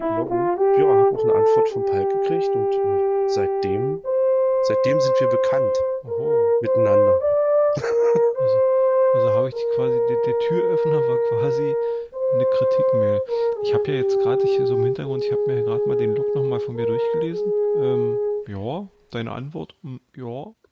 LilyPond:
\new Staff \with { instrumentName = "horn" } { \time 4/4 \tempo 4 = 104 e'8 f'8 g'4 a'4 g'4~ | g'2. c''4~ | c''2~ c''8 ais'4 c''8~ | c''8 d''4 ais'4 c''4.~ |
c''8 ais'2.~ ais'8~ | ais'4 c''2 ais'8 gis'8 | g'2 gis'2~ | gis'4 ais'4 gis'2 | }